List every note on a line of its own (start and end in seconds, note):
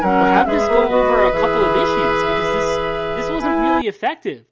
0.00 0.45 F#3
0.00 0.44 C#4
0.00 0.43 A#4
0.00 0.45 F#5
0.44 0.68 G#3
0.44 0.88 G#4
0.44 3.82 B4
0.44 0.89 E5
0.68 0.89 A#3
0.88 1.31 B3
0.88 1.32 F#4
0.88 1.32 D#5
1.31 3.38 E3
1.31 3.39 G#4
1.31 3.38 E5
3.38 3.82 E4
3.38 3.82 G#5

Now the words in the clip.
or have this go over a couple of issues because this this wasn't really effective.